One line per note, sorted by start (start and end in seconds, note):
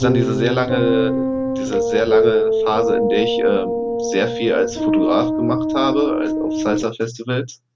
0.00 0.67 C3
0.68 1.70 C4
1.71 2.05 A#3
2.07 2.73 A3
2.73 4.75 A#3
4.75 6.80 D#4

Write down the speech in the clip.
dann diese sehr lange, diese sehr lange Phase, in der ich ähm, sehr viel als Fotograf gemacht habe, also auf Salsa-Festivals,